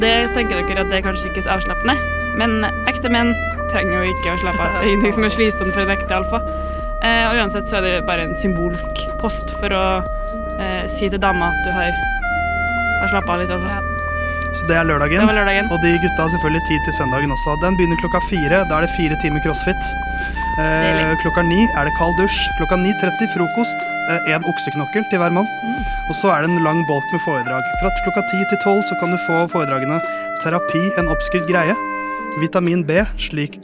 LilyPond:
\new Staff \with { instrumentName = "trumpet" } { \time 4/4 \tempo 4 = 59 g'4 d''2 e''8 d''8 | c''4 d''4 dis''2~ | dis''2. g''4 | f''4 d''2 g''4 |
a''4 ais''4 g''2 | a''2 g''4 f''4 | g''2 a''4 f''4~ | f''4 e''4 d''4 c''4 | }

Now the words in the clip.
det tenker dere at det er kanskje ikke så avslappende, men ekte menn trenger jo ikke å slappe av. Det er ingenting som er slitsomt for en ekte alfa. Eh, og uansett så er det bare en symbolsk post for å eh, si til dama at du har, har slappa av litt, altså. Ja. Så det er lørdagen. Det lørdagen. Og de gutta har selvfølgelig tid til søndagen også. Den begynner klokka fire. Da er det fire timer crossfit. Eh, klokka ni er det kald dusj. Klokka 9.30 frokost. Én okseknokkel til hver mann. Mm. Og så er det en lang bolk med foredrag. Fra klokka ti til tolv så kan du få foredragene Terapi, en oppskrytt greie. Vitamin B, slik